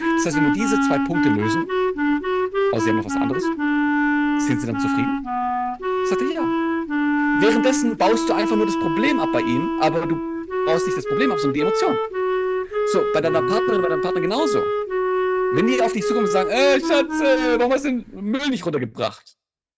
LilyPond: \new Staff \with { instrumentName = "clarinet" } { \time 4/4 \tempo 4 = 109 e'8 d'8 cis'4 d'8 e'8 fis'8 d'8 | fis'8 g'8 e'8 cis'8 fis'16 e'16 d'4.~ | d'8 cis'4 b4 fis'4 e'8~ | e'8 d'2 e'4.~ |
e'2. fis'4 | gis'4 a'4 fis'4 gis'4 | fis'2 gis'4 fis'4~ | fis'4 gis'4 fis'8 e'8 dis'4 | }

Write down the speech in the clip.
Das heißt, wenn wir diese zwei Punkte lösen, außer sie haben noch was anderes, sind sie dann zufrieden? Sagt er, ja. Währenddessen baust du einfach nur das Problem ab bei ihm, aber du baust nicht das Problem ab, sondern die Emotion. So, bei deiner Mhm. Partnerin, bei deinem Partner genauso. Wenn die auf dich zukommen und sagen, äh, Schatz, äh, warum hast du den Müll nicht runtergebracht?